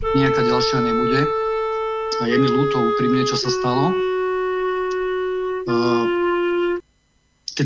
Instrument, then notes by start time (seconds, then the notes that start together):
clarinet
0.02 A4
2.28 G#4
3.42 F#4
5.66 F4